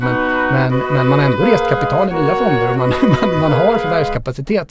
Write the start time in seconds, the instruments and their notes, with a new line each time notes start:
0.00 bassoon B2, clarinet D#4, oboe F#4, flute B4
0.67 bassoon B3, clarinet F#4, oboe B4, flute D#5
1.38 bassoon A#3, clarinet G#4, flute F5
1.75 bassoon G#3
2.08 bassoon A#3, clarinet F#4, oboe C#5, flute F#5
2.77 bassoon B3, oboe B4, flute D#5
3.46 bassoon A#3, clarinet G#4, flute F5
3.86 bassoon G#3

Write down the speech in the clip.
Men, men, men man har ändå rest kapital i nya fonder och man, man, man har förvärvskapacitet.